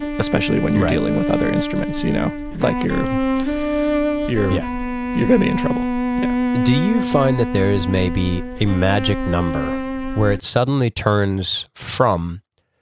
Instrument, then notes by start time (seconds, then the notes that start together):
viola
0.00 D4
2.60 B3
2.88 C4
3.46 D4
4.34 C4
4.60 B3
8.66 C4